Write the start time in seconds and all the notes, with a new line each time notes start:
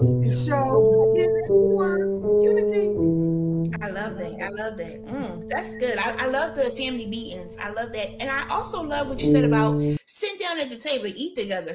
0.00 B2
0.71 A3
1.47 G3
2.22 G#3
2.96 E3
3.68 A3
9.22 D3